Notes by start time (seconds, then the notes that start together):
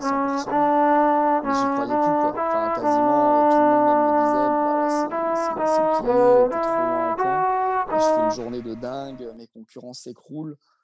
0.00 C#4
0.50 D4
1.42 C#4
1.87 D4
2.36 E4
2.81 D4
5.10 E4
5.57 D#4
6.05 B3
6.50 E4
7.17 F#4
7.91 D#4